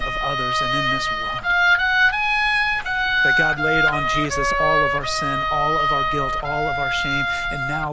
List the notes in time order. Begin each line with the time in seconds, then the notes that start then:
0.00 D#5
1.43 F5
1.78 F#5
2.12 G#5
2.84 F#5
3.56 F5
3.91 D#5
4.29 C#5
5.02 D#5
6.43 F5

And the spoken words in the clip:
of others and in this world that God laid on Jesus all of our sin, all of our guilt, all of our shame. And now,